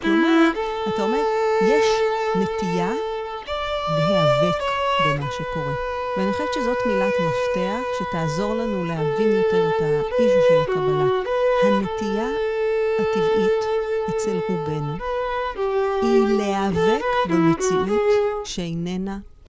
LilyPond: \new Staff \with { instrumentName = "violin" } { \time 4/4 \tempo 4 = 104 e'4 a'2.~ | a'2 d''2 | cis''4 b'2.~ | b'2.~ b'8 a'8~ |
a'4. b'4 fis'4 b'8~ | b'8 a'2.~ a'8~ | a'2 b'4 g'4~ | g'4 a'8 b'8 e'8 fis'8 gis'4 | }